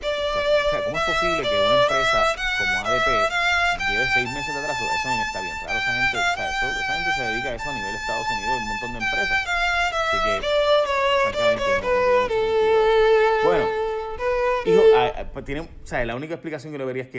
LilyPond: \new Staff \with { instrumentName = "violin" } { \time 4/4 \tempo 4 = 127 d''2 e''4 d''4 | e''4 fis''4 e''4 f''4 | g''4 a''2. | g''4 f''8 g''2~ g''8 |
a''2. g''4 | f''4 e''4 d''4 cis''4 | d''8 cis''8 b'4 a'2~ | a'2 b'4 a'4 | }